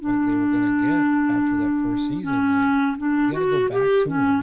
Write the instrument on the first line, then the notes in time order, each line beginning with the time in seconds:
clarinet
0.00 D4
2.22 C#4
2.97 D4
3.32 F#4
3.71 G4
4.07 C#4